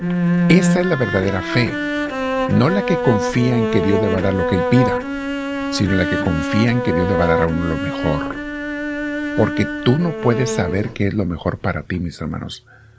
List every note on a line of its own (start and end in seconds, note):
0.00 0.81 F3
0.81 1.22 F4
1.26 1.67 E4
1.69 2.09 D4
2.09 2.50 C4
2.50 3.33 B3
3.34 4.18 A3
4.20 5.01 B3
5.01 5.84 C#4
5.86 6.26 D4
6.26 6.67 C#4
6.68 7.48 B3
7.48 8.32 C#4
8.34 10.00 D4
10.00 10.83 A3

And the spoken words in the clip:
Esa es la verdadera fe, no la que confía en que Dios le va a dar lo que él pida, sino la que confía en que Dios le va a dar a uno lo mejor. Porque tú no puedes saber qué es lo mejor para ti, mis hermanos.